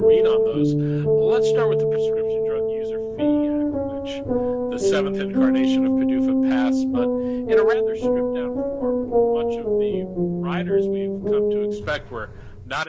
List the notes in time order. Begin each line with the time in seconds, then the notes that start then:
0.00 A3
0.53 D3
1.03 A3
3.18 D4
3.72 C#4
4.28 B3
4.80 G3
5.34 C4
6.93 B3
7.47 A3
8.01 B3
8.55 C#4
8.80 B3
9.11 A#3
9.64 G#3
9.90 F#3
10.15 F3
10.68 G3
11.24 G#3